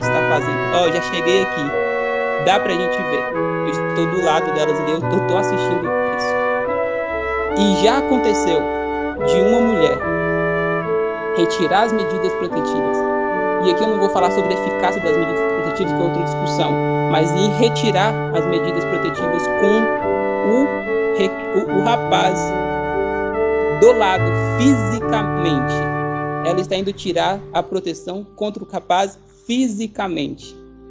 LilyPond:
<<
  \new Staff \with { instrumentName = "trumpet" } { \time 4/4 \tempo 4 = 72 b'8 cis''8 dis''4 e''4 dis''4 | cis''2 b'4 d''4 | e''4 fis''2 e''4 | d''4 cis''2 d''4~ |
d''4 e''2 fis''4~ | fis''2 e''4 d''4 | e''2 fis''2 | e''2 d''2 | }
  \new Staff \with { instrumentName = "horn" } { \time 4/4 fis'4 b'4 cis''4 b'4~ | b'4 ais'4 fis'4 b'4~ | b'8 a'2~ a'8 b'4 | gis'4 a'2 g'4 |
a'4 b'4 a'2~ | a'2~ a'8 g'8 fis'4 | b'4 a'2.~ | a'1 | }
  \new Staff \with { instrumentName = "trombone" } { \time 4/4 dis'8 e'8 fis'2. | gis'4 fis'8 e'8 d'4 fis'4 | e'4 d'2 b4 | e'2. d'4~ |
d'2 cis'4 d'4~ | d'2 cis'4 d'4~ | d'4 cis'4 d'2~ | d'4 cis'4 fis'2 | }
  \new Staff \with { instrumentName = "tuba" } { \time 4/4 b,4 b4 ais4 b4 | e4 fis4 b,4 b4 | cis'4 d'2 gis4 | e4 a2 b4 |
fis4 g4 a4 d4~ | d2 a4 b8 a8 | g4 a4 d8 e8 fis8 g8 | a4 a,4 d2 | }
>>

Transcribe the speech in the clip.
está fazendo. Ó, oh, já cheguei aqui, dá para a gente ver. Eu estou do lado delas ali, eu estou assistindo isso. E já aconteceu de uma mulher retirar as medidas protetivas. E aqui eu não vou falar sobre a eficácia das medidas protetivas, que é outra discussão, mas em retirar as medidas protetivas com o, o, o rapaz do lado fisicamente. Ela está indo tirar a proteção contra o capaz fisicamente.